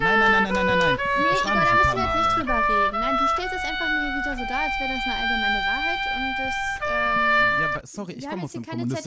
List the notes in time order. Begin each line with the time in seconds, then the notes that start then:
0.00 A4
0.49 B4
0.97 C#5
1.46 D5
1.95 E5
2.45 D5
2.92 E5
3.41 F#5
4.36 G5
6.80 D5